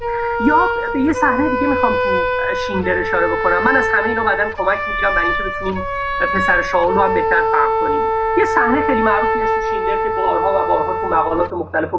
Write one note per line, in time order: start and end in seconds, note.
0.00 1.13 A#4
1.13 2.82 B4
2.82 4.55 A4
4.56 5.72 D5
5.74 6.87 C#5
6.87 11.48 A4